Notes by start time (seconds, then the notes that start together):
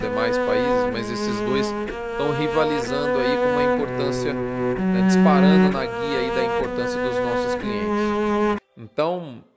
0.00 B3
0.93 G#3
1.90 A#3
2.86 B3
3.81 B2
4.77 F#3
5.72 A#3
6.64 B3
7.62 G#3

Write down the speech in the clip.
demais países, mas esses dois estão rivalizando aí com uma importância né, disparando na guia aí da importância dos nossos clientes. Então,